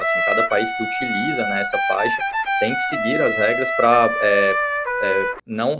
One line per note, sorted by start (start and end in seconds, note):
0.00 0.49 E5
0.50 1.71 F#5
1.71 1.96 G5
1.97 2.19 A5
2.19 2.31 G5
2.32 2.45 A5
2.45 2.69 G5
2.69 2.92 F#5
2.92 3.90 E5
3.91 4.85 D5
4.85 5.34 B4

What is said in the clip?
assim, cada país que utiliza né, essa faixa tem que seguir as regras para é, é, não,